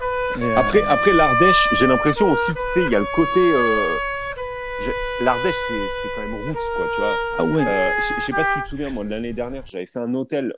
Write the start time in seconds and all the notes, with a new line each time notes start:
0.00 B4
0.39 C#5
0.73 D5
2.16 A#4
2.55 B4
2.90 C#5
4.36 B4
6.54 A#4
7.57 G#4
8.31 G4